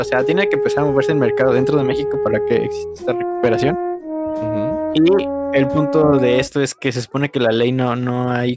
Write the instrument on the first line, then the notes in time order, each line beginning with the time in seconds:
horn
0.00 G#4
3.00 F4
4.00 D#4
4.99 C#4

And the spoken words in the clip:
O sea, tiene que empezar a moverse el mercado dentro de México para que exista esta recuperación. Ujú. Y el punto de esto es que se supone que la ley no, no hay